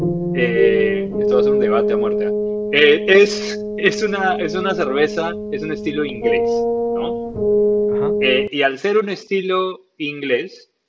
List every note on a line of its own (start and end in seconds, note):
0.00 0.54 F3
0.54 1.11 G3
1.12 6.21 G#3
6.21 7.34 A#3
7.35 8.48 G#3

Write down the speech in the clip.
eh, esto va a ser un debate a muerte, ¿ah? Eh, es, es una, es una cerveza, es un estilo inglés, ¿no? Ajá. Eh, y al ser un estilo inglés,